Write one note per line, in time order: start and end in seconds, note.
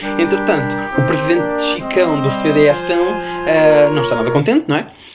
0.00 0.89 G3
0.00 0.88 D4
0.00 1.76 G4
0.00 0.90 A#4
0.88 1.33 C4
0.88 1.33 D#4
0.88 1.33 C5
1.33 1.77 A#3
1.33 1.78 D4
1.33 1.77 D5
1.76 2.22 G#3
1.76 2.66 C4
1.76 3.53 C5
1.76 2.67 D#5
2.22 2.66 G3
2.67 3.55 F3
2.67 4.43 F4
2.67 3.53 G#5
3.53 4.43 A#3
3.53 4.42 A#4
3.53 4.41 C#5